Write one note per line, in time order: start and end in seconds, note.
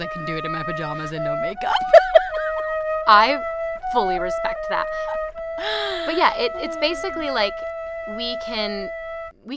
0.00 1.12 D#5
1.14 1.52 E5
1.54 2.29 F#5
2.29 3.02 D#5
3.02 3.78 E5
3.80 4.17 F#5
4.17 4.54 E5
4.54 5.30 D#5
5.34 9.31 E5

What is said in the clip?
I can do it in my pajamas and no makeup. I fully respect that. But yeah, it, it's basically like we can we